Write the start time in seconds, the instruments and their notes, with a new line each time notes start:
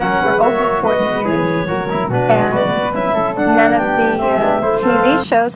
0.00 tuba F#3, trombone C#4, flute A#4, clarinet F#5
0.21 tuba G#3, flute B4
0.41 tuba A#3, trombone F#4, flute C#5, clarinet E5
0.83 tuba B3, flute B4, clarinet D#5
1.24 tuba E3, trombone G#4, clarinet C#5
1.67 tuba F#3, trombone F#4, flute A#4
1.89 trombone E4
2.08 tuba B2, trombone D4, flute F#4, clarinet B4
2.50 tuba B3, trombone F#4, flute B4, clarinet D5
2.93 tuba C#4, trombone E4, clarinet E5
3.13 flute A4
3.35 tuba D4, trombone D4, clarinet F#5
3.76 tuba B3, flute G4, clarinet G5
4.17 trombone C4, tuba C4, clarinet E5
4.41 tuba B3, trombone D4
4.61 tuba A3, trombone E4, flute C5
4.82 tuba B3, trombone A4, clarinet F5
5.04 tuba C4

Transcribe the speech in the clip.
it for over 40 years. And none of the um, TV shows